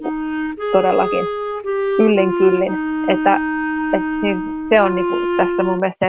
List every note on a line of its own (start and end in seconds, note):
0.00 0.53 D#4
0.56 1.62 G#4
1.63 2.13 G4
2.13 2.65 F4
2.65 4.75 D#4
4.78 5.80 F4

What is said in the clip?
kuin todellakin yllin kyllin. Että, että niin se on niin kuin tässä mun mielestä,